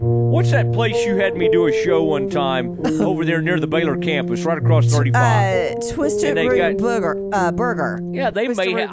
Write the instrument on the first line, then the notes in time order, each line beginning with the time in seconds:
tuba
0.00 A#2
0.90 A#3
1.40 A3
1.86 G3
2.31 F3
2.78 D#3
3.72 F3
4.60 A#2
5.51 A#3
6.00 G#3
6.47 G3
7.36 F3